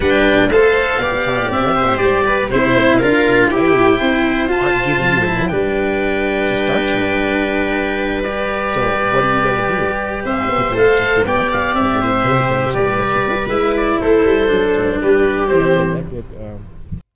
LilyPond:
<<
  \new Staff \with { instrumentName = "oboe" } { \time 4/4 \tempo 4 = 120 g''4 f''2 e''4 | d''4 c''4 f''4 g''4~ | g''4 a''2 g''4~ | g''1~ |
g''8 d''2.~ d''8~ | d''8 e''4 f''4 g''8 f''8 e''8~ | e''4. d''4. e''8 d''8 | c''2 b'4 c''4 | }
  \new Staff \with { instrumentName = "viola" } { \time 4/4 b'4 c''4 d''4. c''8~ | c''8 b'8 c''4 ais'4 g'4 | c''2. b'4~ | b'1~ |
b'1~ | b'8 c''2 d''4. | c''4. b'2~ b'8 | a'2 g'2 | }
  \new Staff \with { instrumentName = "cello" } { \time 4/4 d'4 a'4 g'2~ | g'4 e'4 f'4 e'4~ | e'4 f'4. e'8 d'4~ | d'1~ |
d'8 g'2.~ g'8~ | g'4. a'4 g'4.~ | g'2. e'4~ | e'4 d'2 c'4 | }
  \new Staff \with { instrumentName = "tuba" } { \time 4/4 g4 a4 b4 c'4 | g4 c'4 d'4 e'4 | c'4 f'4 f4 g4~ | g1~ |
g1~ | g8 c'8 b8 a4 b4 c'8~ | c'8 c4 g4. gis4 | a8 g8 fis4 g4 e4 | }
>>